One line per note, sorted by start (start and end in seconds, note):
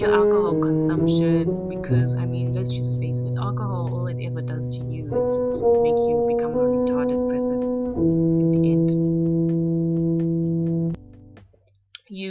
0.00 0.47 G#3
0.47 0.95 D#3
0.97 1.45 E3
1.45 1.89 F#3
1.89 5.10 B2
5.11 5.59 B3
5.61 6.52 A#3
6.52 7.95 B3
7.96 10.94 E3